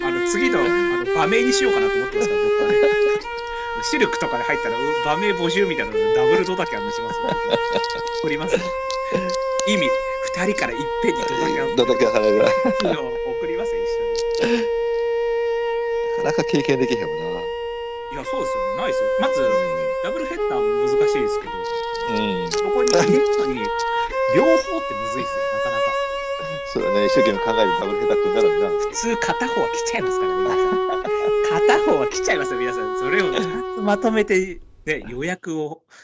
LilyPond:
\new Staff \with { instrumentName = "violin" } { \time 4/4 \tempo 4 = 56 f'4 g'4 gis'4 ais'4~ | ais'4. a'8 ais'2 | c''2 ais'4 c''4 | ais'1~ |
ais'4 c''2 gis'4 | ais'4 gis'4 ais'8 c''8 cis''4~ | cis''4 c''8 ais'8 gis'4 ais'4 | fis'4 gis'4 fis'2 | }